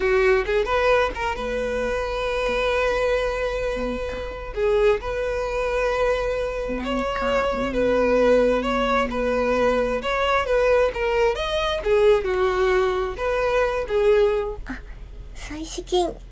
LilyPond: \new Staff \with { instrumentName = "violin" } { \time 4/4 \tempo 4 = 132 fis'4 gis'8 b'4 ais'8 b'4~ | b'1~ | b'2 gis'4 b'4~ | b'2. cis''4~ |
cis''4 b'2 cis''4 | b'2 cis''4 b'4 | ais'4 dis''4 gis'4 fis'4~ | fis'4 b'4. gis'4. | }